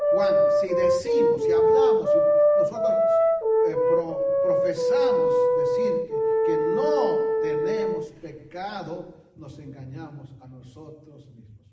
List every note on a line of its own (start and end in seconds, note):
0.00 0.67 D5
0.68 1.02 C5
1.04 1.38 A#4
1.38 2.03 A4
2.03 2.70 D5
2.74 3.41 E5
3.41 3.72 A4
3.72 4.06 B4
4.08 4.75 C#5
4.75 6.09 B4
6.09 8.11 A4